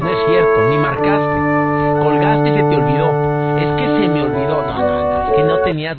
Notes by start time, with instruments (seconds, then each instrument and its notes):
0.00 tuba A3, trombone E4, horn A4, trumpet C#5
0.95 tuba D3, trombone D4, trumpet D5
1.94 trumpet F#5
3.82 tuba D4
4.29 tuba C#4, trombone E4
4.75 tuba B3, trombone F#4, horn D5
5.27 tuba A3, horn C#5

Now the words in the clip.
no es cierto, ni marcaste. Colgaste y se te olvidó. Es que se me olvidó. No, no, no, es que no tenías